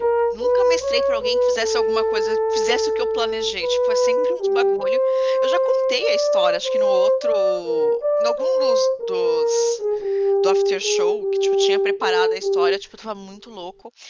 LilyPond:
\new Staff \with { instrumentName = "horn" } { \time 4/4 \tempo 4 = 150 ais'4 b'4 cis''4 b'4 | a'1~ | a'4 b'2 g'4 | c''2. d''4~ |
d''8 c''4. d''4 ais'4 | d''4 c''4. ais'4.~ | ais'8 gis'8 g'2 gis'4 | g'2 a'4 g'4 | }